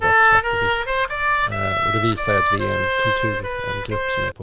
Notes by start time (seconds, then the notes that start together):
0.00 A4
0.43 A#4
0.86 C5
1.09 D5
1.50 E5
2.16 D5
2.59 C5
3.43 B4
3.90 C5